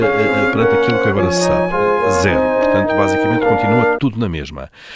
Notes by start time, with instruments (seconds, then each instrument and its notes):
0.00 tuba C#4, trombone C#4, horn G#4, trumpet F5
0.27 tuba C4
0.59 tuba A#3, horn A#4, trumpet F#5
0.90 horn C5
1.13 tuba F3, horn C#5, trumpet G#5
1.40 trombone D#4
1.71 tuba G#3, trombone F4, horn C5
1.99 tuba A#3, horn C#5
2.26 tuba C4, trombone D#4, horn C5
2.59 tuba D4
2.84 tuba D#4, horn A#4, trumpet G5
3.40 tuba A#3, trombone D4, trumpet F5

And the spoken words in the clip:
perante aquilo que agora se sabe. Zero. Portanto, basicamente continua tudo na mesma.